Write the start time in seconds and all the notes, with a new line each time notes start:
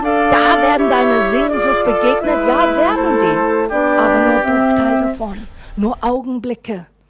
0.00 D4 A4 D5 F5
0.75 E4 G4 C#5 E5
1.49 F4 G#4 D5
1.84 A4
2.20 G#3 E4 B4 E5
2.95 A3 A4 C5
3.68 B3 D4 G4 D5
4.42 C4 E5